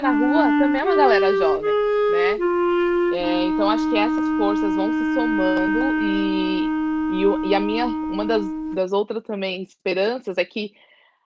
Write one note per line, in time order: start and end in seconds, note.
0.00 0.80 D4
0.82 1.59 G4
1.59 2.37 G#4
2.37 3.17 F4
3.18 8.78 D#4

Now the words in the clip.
na rua também é uma galera jovem, né? É, então, acho que essas forças vão se somando, e, e, e a minha, uma das, das outras também esperanças é que